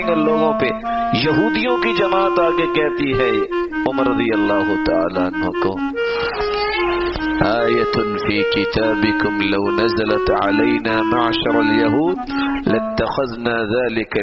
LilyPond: \new Staff \with { instrumentName = "clarinet" } { \time 4/4 \tempo 4 = 147 a2 ais4 dis'4 | f'2.~ f'8 g'8~ | g'8 f'8 dis'8 cis'4 dis'4.~ | dis'8 cis'8 dis'8 f'8 cis'8 ais'4 gis'8~ |
gis'8 f'4 dis'4 gis'4.~ | gis'8 ais'4 dis'2 f'8~ | f'8 fis'4 d'4 e'4. | d'4. cis'16 b16 cis'4 a4 | }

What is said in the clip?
گے لوگوں پہ۔ یہودیوں کی جماعت آگے کہتی ہے عمر رضی اللہ تعالیٰ عنہ کو آیت فی کتابکم لو نزلت علینا معشر الیہود لاتخذنا ذلك